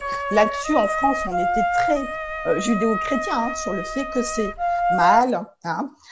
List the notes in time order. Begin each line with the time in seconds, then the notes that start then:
0.00 C#5
0.63 D#5
1.30 F5
1.94 D#5
4.57 F5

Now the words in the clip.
Là-dessus, en France, on était très euh, judéo-chrétien hein, sur le fait que c'est mal, hein,